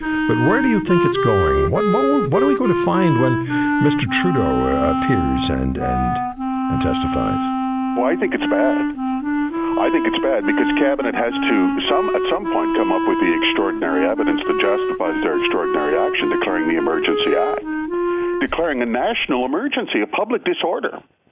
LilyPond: \new Staff \with { instrumentName = "clarinet" } { \time 4/4 \tempo 4 = 104 dis'4. f'8 g'4 gis'4 | g'8 f'8 e'4 d'4 c'4~ | c'2 b4 c'4~ | c'2~ c'8 d'4 c'8 |
d'8 e'4. d'4 cis'16 b16 cis'8~ | cis'8 fis'4 e'2~ e'8 | cis'8 d'8 fis'4 dis'8 f'8 fis'4 | f'8 dis'8 f'16 fis'16 gis'4 dis'8 f'4 | }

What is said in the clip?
but where do you think it's going? What what what are we going to find when Mr. Trudeau uh, appears and and and testifies? Well, I think it's bad. I think it's bad because cabinet has to some at some point come up with the extraordinary evidence that justifies their extraordinary action, declaring the Emergency Act, declaring a national emergency, a public disorder